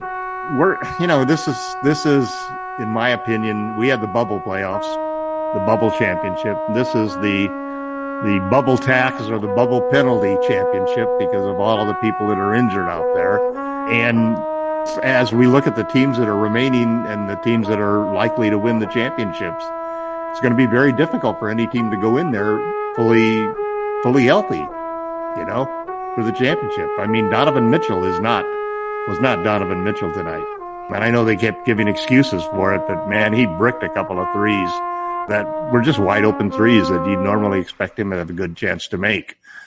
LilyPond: \new Staff \with { instrumentName = "trombone" } { \time 4/4 \tempo 4 = 51 fis'1 | dis'2 cis'2 | b2 fis'4 b8 cis'8 | dis'4 e'2 dis'4 |
e'2~ e'8 fis'8 gis'8 a'8 | gis'8 fis'8 e'4 fis'8 gis'8 a'4 | gis'2 f'4 dis'4~ | dis'4 f'4 dis'8 cis'8 c'4 | }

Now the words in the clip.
we're, you know, this is this is, in my opinion, we had the bubble playoffs, the bubble championship. This is the the bubble tax or the bubble penalty championship because of all of the people that are injured out there. And as we look at the teams that are remaining and the teams that are likely to win the championships, it's going to be very difficult for any team to go in there fully fully healthy, you know, for the championship. I mean, Donovan Mitchell is not was not Donovan Mitchell tonight. And I know they kept giving excuses for it, but man, he bricked a couple of threes that were just wide open threes that you'd normally expect him to have a good chance to make.